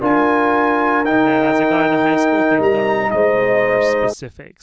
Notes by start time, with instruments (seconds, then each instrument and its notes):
0.00 tuba D4, trombone F4, horn A#4, trumpet G#5
1.04 tuba D#4, trombone D#4, trumpet G5
2.59 tuba G3, trumpet A#5
3.10 tuba G#3, horn C5, trumpet D#5